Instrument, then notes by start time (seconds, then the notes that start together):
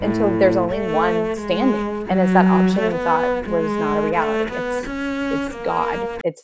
cello
0.00 A2
0.70 A3
1.36 G#3
2.10 F#3
2.76 A3
2.91 B3
3.46 G#3
4.13 A3
4.48 B3
4.86 C#4
5.50 A#3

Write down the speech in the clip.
until there's only one standing. And it's that option you thought was not a reality. It's it's God. It's